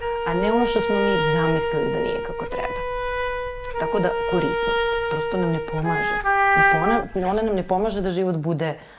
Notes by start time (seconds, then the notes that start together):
0.00 A#4
2.50 B4
3.73 A#4
5.83 G#4
6.23 G4